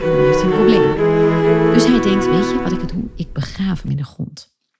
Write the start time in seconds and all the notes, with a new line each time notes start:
0.00 D#3 F#3 F#4 B4
0.50 A4
0.95 E3 G#3 E4 G#4
1.45 A3
1.90 B2 B3 F#4